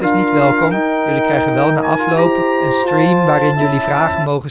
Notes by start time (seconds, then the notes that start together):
0.00 D4 F4 A#4 F5
0.71 D#4 G5
1.81 G#5
1.98 F4
2.15 E4 G4 C5 A#5
2.82 F4 A5
3.56 C#4 E4 E5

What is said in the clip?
is niet welkom. Jullie krijgen wel na afloop een stream waarin jullie vragen mogen